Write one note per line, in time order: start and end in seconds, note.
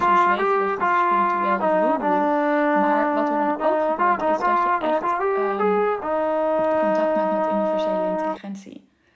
0.00 0.38 F4
0.38 0.78 G4
0.80 1.59 F4
1.59 1.99 D#4
2.00 3.59 D4
3.59 3.98 D#4
3.98 4.18 F4
4.19 4.39 D#4
4.41 4.81 F4
4.81 5.01 D#4
5.02 5.19 F4
5.19 5.58 G4
5.58 5.98 G#4
6.02 8.37 D#4